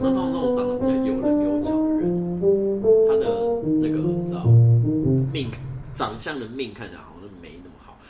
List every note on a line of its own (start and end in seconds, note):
0.00 0.39 C4
0.39 0.79 B3
0.80 1.20 C4
1.22 1.62 D4
1.64 2.00 D#4
2.00 2.41 F3
2.41 2.81 G3
2.82 3.23 A3
3.24 3.62 A#3
3.62 4.02 D#3
4.02 4.43 F3
4.44 4.83 A#2
4.83 5.03 D#3
5.04 5.24 C3